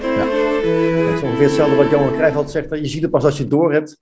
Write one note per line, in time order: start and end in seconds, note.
0.00 0.62 A3
0.00 0.31 C4
0.00 0.31 E4
0.00 0.62 C5
0.31 0.61 D4
0.31 0.93 A4
0.61 1.24 E3
0.61 1.23 E4
0.61 1.23 B4
0.96 1.23 G#4
1.23 2.48 A3
1.23 2.49 C4
1.23 2.47 E4
1.23 2.47 A4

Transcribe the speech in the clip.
Ja. Ja, het is ongeveer hetzelfde wat Johan Cruijff altijd zegt. Je ziet het pas als je het door hebt.